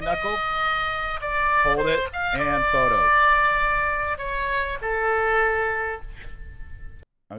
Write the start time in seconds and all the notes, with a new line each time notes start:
0.00 D#5
1.21 D5
1.77 C5
2.12 F5
2.38 D5
4.18 C#5
4.81 A4